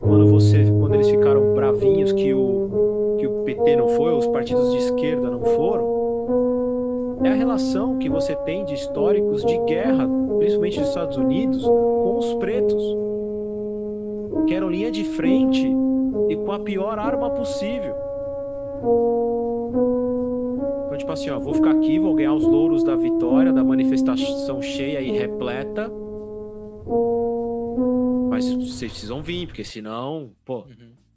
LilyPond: \new Staff \with { instrumentName = "tuba" } { \time 4/4 \tempo 4 = 67 gis,4 gis4 g4 gis4 | ais4 b4 ais4 b4 | c'4 cis'4 gis8 ais8 c'8 gis8 | cis'8 c'8 ais4 gis2 |
dis'4 c'4 gis4 cis'4~ | cis'4 ais4 b4 cis'4 | dis'4 e'4 c'4 cis'4 | gis2 ais4 b4 | }